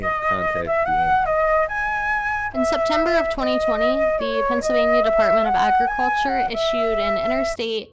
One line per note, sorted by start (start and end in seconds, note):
0.01 0.64 D#5
0.66 0.85 E5
0.85 1.25 F#5
1.25 1.67 D#5
1.68 2.52 G#5
2.53 3.37 E5
3.38 4.19 D#5
4.19 4.61 C#5
4.61 5.03 D#5
5.03 5.45 E5
5.45 5.87 F#5
5.87 6.27 G#5
6.27 6.48 F#5
6.52 7.56 E5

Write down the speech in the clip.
have contacted the animal. In September of 2020, the Pennsylvania Department of Agriculture issued an interstate